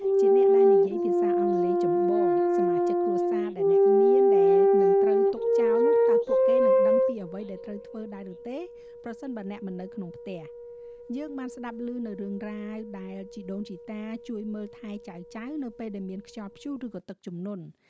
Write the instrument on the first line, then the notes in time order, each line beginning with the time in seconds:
horn
0.00 G4
0.90 F4
3.56 G4
5.36 A#4
6.27 C5
7.16 A#4